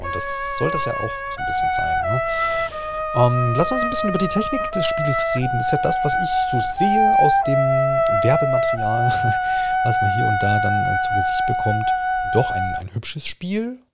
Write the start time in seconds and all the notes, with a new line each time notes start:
0.02 C#5
1.37 F#5
2.02 E5
2.70 D#5
4.71 E5
5.40 F#5
6.75 G5
7.42 E5
8.75 F#5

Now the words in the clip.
Und das soll das ja auch so ein bisschen sein. Ne? Ähm, lass uns ein bisschen über die Technik des Spiels reden. Das ist ja das, was ich so sehe aus dem Werbematerial, was man hier und da dann äh, zu Gesicht bekommt. Doch ein, ein hübsches Spiel.